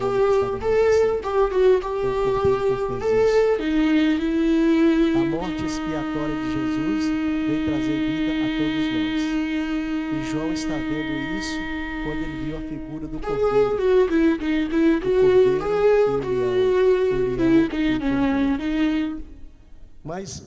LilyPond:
\new Staff \with { instrumentName = "viola" } { \time 4/4 \tempo 4 = 100 g'4 a'4 g'8 fis'8 g'4~ | g'4 a'4 dis'4 e'4~ | e'4 dis'2.~ | dis'1~ |
dis'1~ | dis'2 gis'4 fis'8 e'8 | dis'8 e'8 fis'4 gis'4 fis'4~ | fis'4 e'8 dis'8 cis'4 dis'4 | }